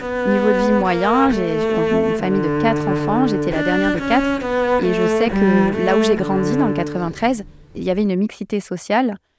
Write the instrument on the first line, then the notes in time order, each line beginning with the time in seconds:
cello
0.00 B3
0.85 A#3
1.31 A3
2.19 D3
3.54 D4
3.98 C#4
4.41 B3
4.83 A3
5.32 G3
5.73 A3
6.17 D3